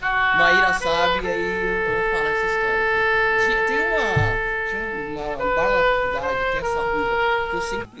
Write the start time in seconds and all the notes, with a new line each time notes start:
0.01 F#4
0.80 B4
1.23 A4
5.38 B4
6.21 C5
6.62 A#4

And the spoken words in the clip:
Maíra sabe, aí eu, eu vou falar essa história. Assim. Tem uma. Tinha uma, no bar lá na faculdade, tem essa ruiva, que eu sempre.